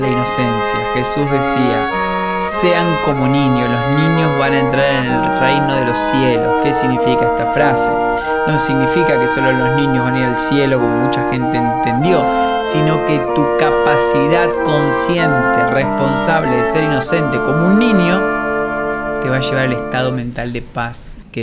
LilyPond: <<
  \new Staff \with { instrumentName = "flute" } { \time 4/4 \tempo 4 = 95 dis''2 f''8 fis''8 dis''4~ | dis''4 f''2. | g''4 gis''4 fis''4 f''4~ | f''4 g''2.~ |
g''4 gis''4 g''4 f''4 | dis''4 d''2 c''4 | f''4 e''2 d''4~ | d''1 | }
  \new Staff \with { instrumentName = "oboe" } { \time 4/4 c''2 cis''2 | c''4 cis''2~ cis''8 b'8 | ais'4 b'4 ais'8 a'8 ais'4~ | ais'1~ |
ais'2. c''4~ | c''4 ais'2 g'4 | f'4 ais'4 a'8 g'8 f'4~ | f'1 | }
  \new Staff \with { instrumentName = "saxophone" } { \time 4/4 gis'2. ais'4 | gis'2. cis'4 | dis'1 | d'4 dis'2.~ |
dis'4 f'4 dis'4 c'4 | f'2. e'4 | c'4 d'4 cis'4 a4~ | a1 | }
  \new Staff \with { instrumentName = "bassoon" } { \time 4/4 gis2 cis'4 fis4 | gis4 cis4 cis'8 b8 ais8 gis8 | fis4 gis4 dis4 ais4 | ais,4 dis2. |
dis'4 d'4 dis'4 a4~ | a4 ais2. | a4 g4 a4 d4~ | d1 | }
>>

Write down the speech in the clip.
la inocencia. Jesús decía, sean como niños, los niños van a entrar en el reino de los cielos. ¿Qué significa esta frase? No significa que solo los niños van a ir al cielo como mucha gente entendió, sino que tu capacidad consciente, responsable de ser inocente como un niño, te va a llevar al estado mental de paz que